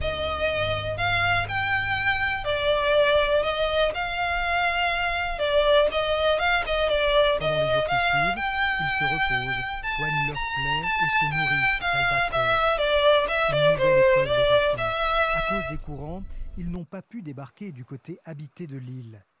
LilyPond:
\new Staff \with { instrumentName = "violin" } { \time 4/4 \tempo 4 = 122 dis''2 f''4 g''4~ | g''4 d''2 dis''4 | f''2. d''4 | dis''4 f''8 dis''8 d''4 dis''4 |
f''4 g''2. | a''4 ais''4 a''4 g''4 | f''4 e''4 d''4 e''8 d''8 | c''4 d''4 e''2 | }